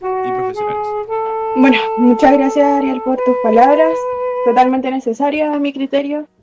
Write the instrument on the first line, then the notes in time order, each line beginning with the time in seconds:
saxophone
0.00 F#4
0.53 G#4
1.06 A4
3.15 B4